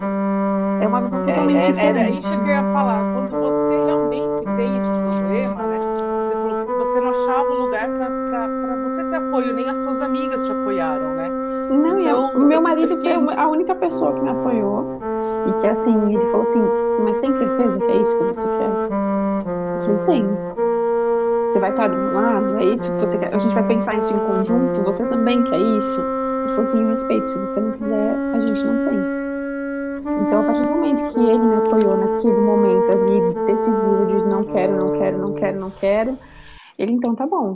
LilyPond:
\new Staff \with { instrumentName = "bassoon" } { \time 4/4 \tempo 4 = 54 g4 fis4 g4 d4 | g4 a4 b4 c'4~ | c'1~ | c'8 c4 a4 ais4 c'8 |
ais8 a8 g8 f4 ais4 c'8~ | c'8 f8 g8 a8 f8 c'4.~ | c'4 cis'2 d'4 | a4 ais4 a4 d4 | }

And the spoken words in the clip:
é uma visão totalmente é, diferente. Era isso que eu ia falar. Quando você realmente tem esse problema, né? Você falou que você não achava lugar para você ter apoio, nem as suas amigas te apoiaram, né? Não, então, eu, meu marido fiquei... foi a única pessoa que me apoiou. E que assim, ele falou assim, mas tem certeza que é isso que você quer? Eu falei, tenho. Você vai estar do meu lado? É isso que você quer? A gente vai pensar isso em conjunto? Você também quer isso? Ele falou assim, eu respeito. Se você não quiser, a gente não tem. Então, a partir do momento que ele me apoiou naquele momento ali decisivo de não quero, não quero, não quero, não quero, ele, então, tá bom.